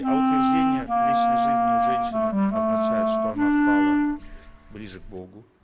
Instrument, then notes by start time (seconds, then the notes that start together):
clarinet
0.00 C4
0.86 A#3
2.10 A3
2.31 G3
2.50 A3
3.34 D4